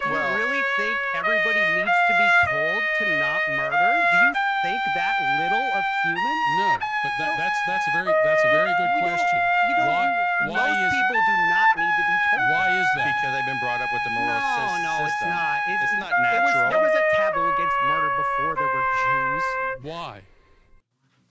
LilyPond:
\new Staff \with { instrumentName = "trumpet" } { \time 4/4 \tempo 4 = 97 cis''2 dis''4 f''4 | dis''2 f''4 g''4~ | g''2 ais''4 gis''4~ | gis''4 dis''4 f''2~ |
f''4 fis''4 a''4 gis''4 | fis''4 gis''2.~ | gis''2 f''4 dis''4 | cis''2 c''2 | }